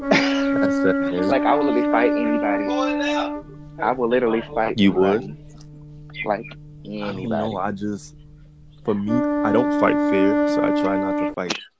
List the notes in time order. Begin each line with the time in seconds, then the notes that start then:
0.00 C#4
1.15 D4
3.41 D3
9.06 D4